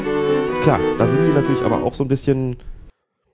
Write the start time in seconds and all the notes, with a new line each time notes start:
0.00 D3 D4 F#4 A4
0.24 C4
0.46 D#3 B3 B4
0.75 A4
0.97 E3 G4
1.20 E4
1.43 B2 F#4
1.62 D#4